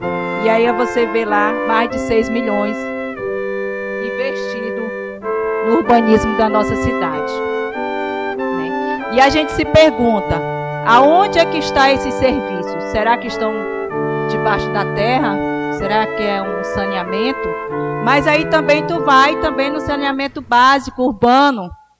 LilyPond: <<
  \new Staff \with { instrumentName = "trumpet" } { \time 4/4 \tempo 4 = 95 f''4 c''4 d''4 e''4~ | e''4 d''2.~ | d''16 c''4 d''4 e''4 fis''8.~ | fis''16 g''4 a''4 g''4 fis''8.~ |
fis''4~ fis''16 g''2~ g''8. | e''2 d''2 | fis''4 e''4 d''4 c''4 | b'2 a'2 | }
  \new Staff \with { instrumentName = "horn" } { \time 4/4 a'2 b'4 c''4~ | c''4 b'2.~ | b'16 a'4 g'2 a'8.~ | a'16 g'2 a'4.~ a'16~ |
a'4~ a'16 b'2~ b'8.~ | b'4 a'8 g'8 fis'2 | a'2 b'4 a'4~ | a'4 gis'4 e'2 | }
  \new Staff \with { instrumentName = "trombone" } { \time 4/4 c'4 f'2 g'4~ | g'1~ | g'16 e'4 d'4 c'4.~ c'16~ | c'16 d'4 c'8 d'8 e'4 d'8.~ |
d'1~ | d'4 cis'4 a2 | d'4 e'2. | f'4 e'8 d'8 c'2 | }
  \new Staff \with { instrumentName = "tuba" } { \time 4/4 f4 f'8 e'8 d'4 c'4~ | c'4 g2.~ | g16 a4 b4 c'4 a8.~ | a16 b4 c'4 cis'4 d'8.~ |
d'16 d4 g2~ g8.~ | g4 a4 d2 | d'4 cis'4 gis4 a4 | d4 e4 a2 | }
>>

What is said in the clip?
e aí você vê lá mais de 6 milhões investido no urbanismo da nossa cidade. Né? E a gente se pergunta, aonde é que estão esses serviços? Será que estão debaixo da terra? Será que é um saneamento? Mas aí também tu vai também no saneamento básico urbano,